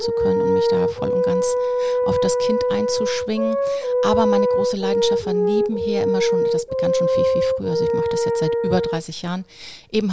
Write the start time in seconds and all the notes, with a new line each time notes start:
0.00 A#4
0.96 B4
3.34 C#5
3.81 B4
4.79 A#4
5.23 G#4
5.71 A#4
6.68 C5
7.63 A#4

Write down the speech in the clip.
zu können und mich da voll und ganz auf das Kind einzuschwingen. Aber meine große Leidenschaft war nebenher immer schon, das begann schon viel, viel früher, also ich mache das jetzt seit über 30 Jahren, eben